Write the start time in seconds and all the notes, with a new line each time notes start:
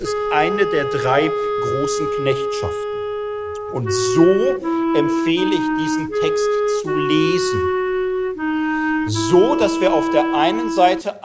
0.02 G#4
3.83 F#4
4.59 E4
5.33 D#4
6.08 G#4
6.83 F#4
8.34 D#4
9.11 E4